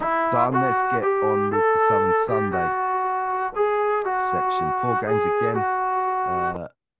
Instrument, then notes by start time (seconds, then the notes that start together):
trombone
0.00 E4
0.53 F#4
1.02 G4
1.51 A4
2.27 G4
2.51 F#4
3.55 G#4
4.05 F#4
5.06 G#4
5.54 F#4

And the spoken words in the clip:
done. Let's get on with the Southern Sunday section. Four games again. Uh,